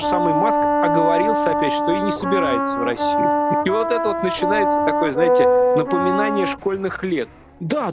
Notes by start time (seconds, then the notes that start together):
0.00 D4
2.22 C#4
2.96 D4
3.66 E4
4.39 D4
5.13 B3
5.85 C#4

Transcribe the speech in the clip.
же самый Маск оговорился опять, что и не собирается в Россию. И вот это вот начинается такое, знаете, напоминание школьных лет. Да,